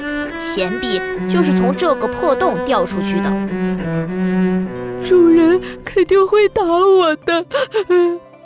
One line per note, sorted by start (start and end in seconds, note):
0.00 0.29 D4
0.29 0.59 E4
0.59 1.17 F#4
1.17 1.74 F#3
1.74 2.89 B3
2.89 3.47 G3
3.50 3.79 F#3
3.83 4.08 E3
4.08 4.65 F#3
4.65 5.81 B2